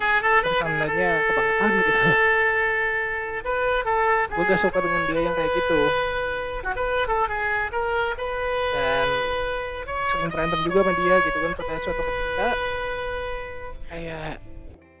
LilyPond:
\new Staff \with { instrumentName = "oboe" } { \time 4/4 \tempo 4 = 140 gis'8 a'8 b'8 gis'8 a'2~ | a'1 | b'4 a'4 gis'4 cis''4 | b'2.~ b'8 fis'16 b'16~ |
b'8 a'8 gis'4 ais'4 b'4~ | b'2. cis''4 | dis''4 cis''2 b'4~ | b'1 | }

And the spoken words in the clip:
bercandanya kebangetan gitu. Gue gak suka dengan dia yang kayak gitu. Dan sering berantem juga sama dia gitu kan pada suatu ketika kayak